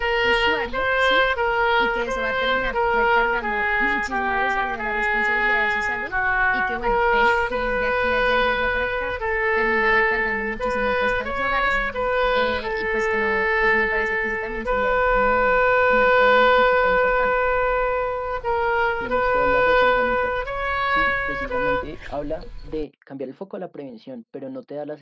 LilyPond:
\new Staff \with { instrumentName = "oboe" } { \time 4/4 \tempo 4 = 88 ais'4 c''4 ais'4 c''4 | ais'4 gis'4 g'4 gis'4~ | gis'4 fis'4 ais'4 b'4~ | b'4. a'2 b'8~ |
b'8 cis''4 b'4 a'4.~ | a'4. b'2~ b'8~ | b'2. ais'4 | b'2 cis''4. b'8 | }